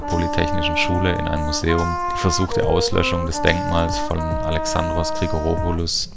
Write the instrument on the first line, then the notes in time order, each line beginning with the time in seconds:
trombone
0.00 D4
1.68 F4
2.49 A#3
2.90 C4
3.31 D4
4.14 D#4